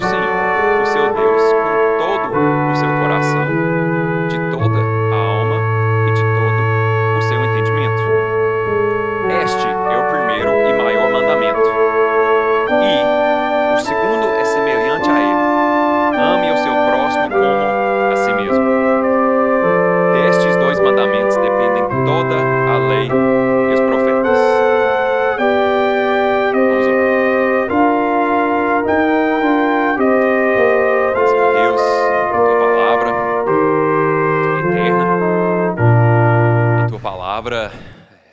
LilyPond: <<
  \new Staff \with { instrumentName = "trumpet" } { \time 4/4 \tempo 4 = 52 d''4 cis''4 b'2 | cis''1~ | cis''8 d''8 e''4 cis''4 g''4 | a''2 g''4 f''4 |
e''8 d''2~ d''8 c''4 | e''4 fis''4 g''4 dis''4 | f''4 g''4 dis''4 f''8 dis''8 | d''4 c''2 ais'4 | }
  \new Staff \with { instrumentName = "horn" } { \time 4/4 a'2. gis'4 | a'1~ | a'4 b'4 a'4 d''4 | a'4 d''2 b'4 |
c''2 b'4 g'4 | c''2 d''4 c''4 | ais'2 c''2 | ais'2 a'4 f'4 | }
  \new Staff \with { instrumentName = "trombone" } { \time 4/4 fis'4 e'4 fis'4 e'4~ | e'1 | fis'4 e'2 d'4 | e'4 f'4 d'4 g'4~ |
g'4 a'4 g'8 f'8 e'4 | g'4 a'4 g'2 | f'4 dis'8 f'8 g'4 f'4~ | f'4 g'4 f'8 dis'8 d'4 | }
  \new Staff \with { instrumentName = "tuba" } { \time 4/4 fis8 gis8 a4 d4 e4 | a,2. a8 gis8 | fis4 gis4 a4 b4 | cis'4 d'4 b4 g4 |
c'4 f4 g4 c4 | c'4 b8 a8 b4 c'4 | d'4 dis'8 d'8 c'8 ais8 a4 | ais4 dis4 f4 ais,4 | }
>>